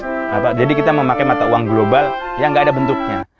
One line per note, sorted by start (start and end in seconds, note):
0.00 0.27 C4
0.00 0.55 E4
0.00 0.54 G4
0.00 1.08 E5
0.28 0.55 B3
0.55 1.10 A3
0.55 1.61 A4
0.55 1.08 C#5
1.08 1.66 D4
1.08 1.62 D5
1.08 1.62 F5
1.61 2.18 E4
1.61 2.16 G4
1.61 2.45 C5
1.61 2.19 G5
2.18 2.70 F4
2.18 2.73 F4
2.18 2.98 A5
2.45 2.72 D5
2.70 3.23 C#4
2.70 3.23 E4
2.70 3.23 E5
2.98 3.23 G5